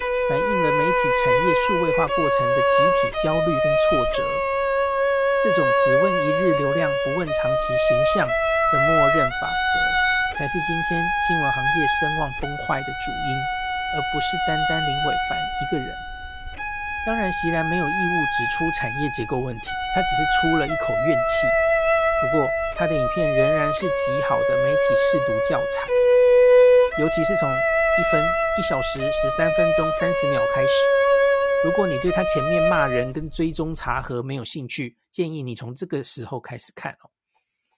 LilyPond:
\new Staff \with { instrumentName = "violin" } { \time 4/4 \tempo 4 = 58 b'2 cis''4 dis''4 | cis''2. dis''4 | e''4 fis''4 gis''2 | fis''1 |
gis''2. fis''4 | e''2 dis''4 cis''4~ | cis''4 b'4 e''2 | dis''4 cis''2 dis''4 | }